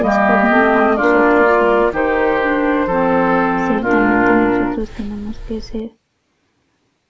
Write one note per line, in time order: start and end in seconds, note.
0.00 0.49 G3
0.00 0.48 A#3
0.00 0.96 G4
0.00 0.96 D#5
0.49 0.97 A3
0.49 0.97 C4
0.96 1.92 A#3
0.96 1.45 D4
0.96 1.91 F4
0.96 1.92 D5
1.45 1.92 F4
1.92 2.86 D#3
1.92 2.39 D#4
1.92 2.86 G4
1.92 3.84 C5
2.41 2.88 D4
2.86 3.80 F3
2.86 3.85 C4
2.86 3.82 A4
3.80 4.75 A#2
3.80 4.80 D4
3.80 4.77 F4
3.80 4.79 A#4